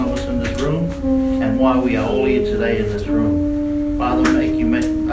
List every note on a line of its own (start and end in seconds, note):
0.00 1.01 C#4
1.01 2.02 C4
2.05 3.05 G#3
3.05 4.07 D4
4.08 5.10 D#4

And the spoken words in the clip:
of us in this room and why we are all here today in this room. Father, make you make, uh,